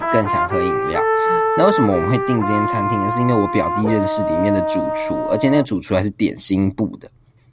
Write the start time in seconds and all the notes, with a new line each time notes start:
0.00 E4
0.25 F4
0.50 G4
0.94 A4
1.90 G4
2.40 F4
3.85 D#4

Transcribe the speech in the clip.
更想喝饮料，那为什么我们会订这间餐厅呢？是因为我表弟认识里面的主厨，而且那个主厨还是点心部的。